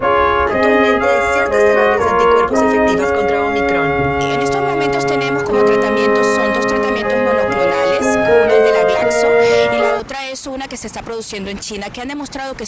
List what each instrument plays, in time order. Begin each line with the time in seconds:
0.00 tuba C#4, trombone F4, horn G#4, trumpet C#5
0.50 tuba C4, trombone G#4, trumpet D#5
0.99 tuba C#4, horn C#5, trumpet F5
1.47 tuba G#3, horn C5, trumpet D#5
1.74 trombone F#4
1.96 tuba A#3, trombone F4, horn A#4, trumpet C#5
2.49 tuba C4, trombone D#4, horn G#4, trumpet D#5
2.97 trombone C#4, tuba C#4, trumpet F5
3.98 tuba C#3
5.48 tuba G#3, trombone C4, trumpet D#5
7.02 trombone G#4, horn C5
7.47 tuba C#4, horn C#5, trumpet F5
7.74 trumpet F#5
7.99 tuba C4, horn D#5, trumpet G#5
8.24 tuba A#3, trombone A#4
8.47 tuba A3, trombone C5, trumpet F#5
8.74 trumpet F5
9.00 tuba A#3, trombone A#4
9.49 horn D5
9.78 trombone G#4